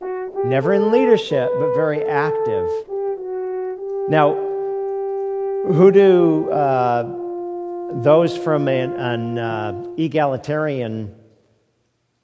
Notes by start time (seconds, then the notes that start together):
0.01 F#4
0.34 G4
0.61 A4
1.28 B4
1.89 A4
2.87 G4
3.16 F#4
3.77 G4
6.94 F4